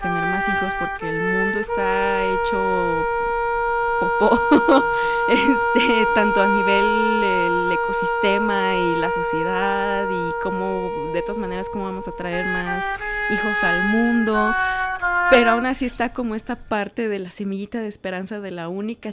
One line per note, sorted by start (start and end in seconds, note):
0.00 1.00 G4
1.00 1.66 A4
1.68 12.30 A#4
12.30 12.64 G#4
12.65 12.98 G4
12.99 14.32 G#4
14.32 14.99 F#4
15.00 15.66 F4